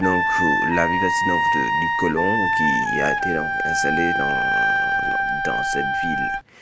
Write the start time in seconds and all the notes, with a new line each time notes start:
0.00 A5
0.70 A#5
2.15 A5
2.84 G#5
3.19 G5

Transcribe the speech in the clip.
donc la vivacité donc, de- du colon qui a été donc installé dans, dans cette ville.